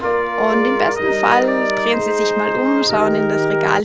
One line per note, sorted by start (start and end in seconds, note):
0.00 0.47 A#3
0.00 0.95 F4
0.00 1.91 A#4
0.00 0.96 D5
0.47 0.94 G#3
0.96 1.92 G3
0.96 3.80 D#4
0.96 1.43 D#5
1.47 1.93 D5
1.92 2.87 G#3
1.92 2.87 G#4
1.92 2.88 C5
2.88 3.80 D#3
2.88 3.80 G4
2.88 3.80 A#4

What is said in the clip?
Und im besten Fall drehen sie sich mal um, schauen in das Regal